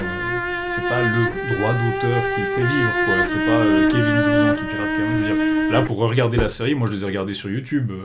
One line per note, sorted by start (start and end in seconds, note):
0.00 1.30 F4
1.31 2.61 G4
2.61 3.26 F4
3.27 3.91 D#4
3.91 4.55 D4
4.55 5.85 D#4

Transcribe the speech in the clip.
euh, c'est pas le droit d'auteur qui le fait vivre, quoi. C'est pas euh, Kevin 12 ans qui pirate Camelot. Je veux dire, là, pour regarder la série, moi, je les ai regardés sur YouTube.